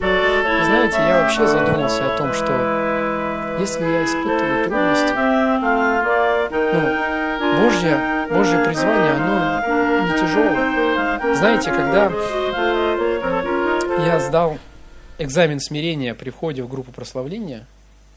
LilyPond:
<<
  \new Staff \with { instrumentName = "clarinet" } { \time 4/4 \tempo 4 = 134 d''4 cis''8 d''8 e''4 a'8 b'8 | cis''4 b'2.~ | b'4. c''4 d''4 e''8~ | e''8 f''4 d''4 g''4.~ |
g''8 gis''4 g''4 f''4 dis''8~ | dis''8 f''2 g''4.~ | g''8 f''8 g''4 f''4 dis''4 | f''8 dis''8 cis''2 c''4 | }
  \new Staff \with { instrumentName = "oboe" } { \time 4/4 a'2~ a'8 g'8 fis'4 | e'1~ | e'8 gis'4 a'4 g'4.~ | g'8 f'2 ais'4.~ |
ais'2. gis'8 g'8~ | g'8 c''4 ais'2 c''8~ | c''4 ais'4 gis'8 ais'8 c''4~ | c''4. ais'16 a'16 ais'4 a'4 | }
  \new Staff \with { instrumentName = "clarinet" } { \time 4/4 fis'4 e'4 a2~ | a4 gis2.~ | gis8 e'2 d'4 c'8~ | c'4. ais4 dis'4.~ |
dis'8 f'4 dis'4 d'4 dis'8~ | dis'4. d'4 dis'4.~ | dis'4 cis'8 dis'8 f'8 g'8 gis'8 fis'8 | f'4. f8 f'2 | }
  \new Staff \with { instrumentName = "bassoon" } { \time 4/4 fis8 gis8 a4 cis4 d4 | a,4 e2.~ | e4. a4 b4 c'8~ | c'8 a4 ais4 dis4 dis'8~ |
dis'8 d'4 dis'4 ais4 c'8 | ais8 gis4 ais4 dis'8 d'8 c'8 | ais8 gis8 ais8 c'8 cis'4 gis4 | a4 ais8 c'8 cis'8 dis'8 f'4 | }
>>